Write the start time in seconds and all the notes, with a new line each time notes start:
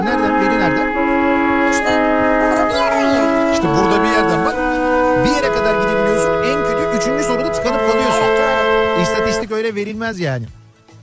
0.00 C4 D#4 G#4 G#5
0.92 C#4 E4 C#5
1.82 C4 D#4 D#5
2.69 C#4 E5
3.16 E4
3.60 A3 C#5 F#5
4.51 B3 D#4 B4
5.39 E3 G#4 E5
7.64 A3 A4 C5